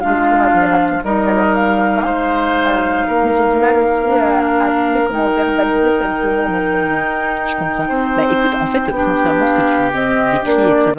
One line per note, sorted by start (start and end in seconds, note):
0.00 0.53 G#3
0.00 1.03 D4
0.00 1.04 F4
0.00 1.02 F5
0.53 1.03 F3
1.03 2.03 G3
1.03 4.07 D#4
1.03 2.04 A#4
1.03 1.54 D#5
1.54 5.10 F5
2.03 3.05 G#3
2.03 3.06 C5
3.07 5.09 A#3
3.07 7.88 A#4
4.07 5.09 D4
5.09 6.87 D#3
5.09 8.91 D#4
5.09 9.39 G5
6.88 7.89 D#4
7.88 8.90 C4
7.88 8.89 C5
8.90 9.92 B3
8.90 9.92 D4
8.90 10.94 G4
9.39 9.90 F5
9.92 10.41 C4
9.92 10.44 C4
9.92 10.44 D#5
10.41 10.94 A#3
10.41 10.92 D4
10.41 10.94 D5